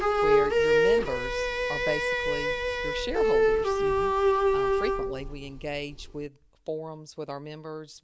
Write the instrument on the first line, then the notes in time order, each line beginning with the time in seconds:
viola
0.00 G#4
0.50 A#4
1.06 B4
3.14 A4
3.64 G4